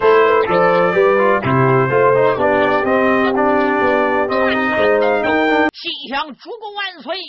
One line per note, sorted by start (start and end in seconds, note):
0.00 0.47 A3
0.00 0.46 E4
0.00 0.23 A4
0.00 0.47 C5
0.24 0.48 B4
0.46 0.94 F3
0.46 0.93 A4
0.46 0.93 C5
0.46 1.44 D5
0.93 1.42 G3
0.93 1.17 G4
0.93 1.41 B4
1.18 1.42 F4
1.42 1.89 C3
1.42 1.89 E4
1.42 1.90 G4
1.42 2.40 C5
1.89 2.37 A3
1.89 2.13 F4
1.89 2.35 C5
2.14 2.37 D#4
2.35 2.84 B3
2.35 2.84 D4
2.35 4.73 G4
2.35 2.85 D5
2.84 3.79 C4
2.84 3.33 C4
2.84 3.33 D#5
3.35 4.28 D4
3.35 4.28 D5
3.81 4.28 B3
4.28 4.52 C4
4.28 4.76 C4
4.28 5.00 D#5
4.53 5.48 D#4
4.76 5.24 G#3
4.76 5.24 C5
5.01 5.23 F5
5.23 5.69 D#4
5.23 5.69 A#4
5.23 5.69 G5
5.48 5.69 D4